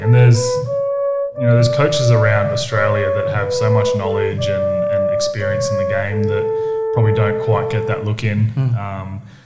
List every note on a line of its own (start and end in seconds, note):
0.00 0.33 A4
0.33 0.65 B4
0.65 1.32 C#5
1.35 2.69 D5
2.69 3.36 C#5
3.37 4.01 B4
4.01 4.35 A4
4.37 5.38 D5
5.38 6.06 C#5
6.09 8.11 A4